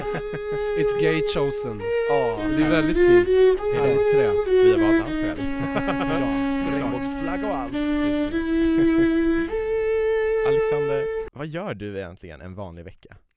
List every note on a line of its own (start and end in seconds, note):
0.00 1.78 G#4
1.79 2.37 A#4
2.37 2.95 D#4
2.95 3.25 F4
3.25 3.54 F#4
3.58 4.46 G#4
4.46 4.75 F#4
4.75 5.04 E4
5.05 5.34 D#4
5.36 7.72 C#4
7.72 8.31 D4
8.31 9.48 E4
9.48 11.26 A4